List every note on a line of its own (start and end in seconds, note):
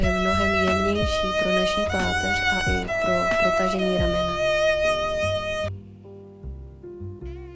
0.03 0.94 E5
0.94 1.89 D#5
1.89 2.84 F#5
2.87 3.78 E5
3.78 5.68 D#5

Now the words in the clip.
je mnohem jemnější pro naší páteř a i pro protažení ramene.